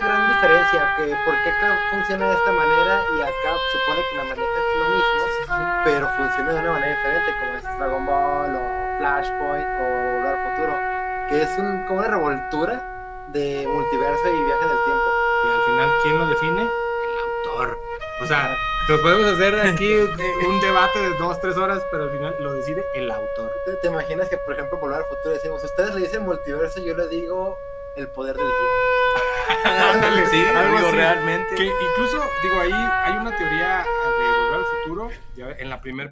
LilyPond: \new Staff \with { instrumentName = "oboe" } { \time 4/4 \tempo 4 = 55 g'4 gis'4 ais'4 c''4 | ais'4 f'8 fis'8 gis'4 fis'4~ | fis'1~ | fis'8 ais'2.~ ais'8~ |
ais'8 dis''2 c''4 cis''8~ | cis''1~ | cis''2 b'4 a'4~ | a'4 b'8 cis''8 fis'8 gis'8 ais'4 | }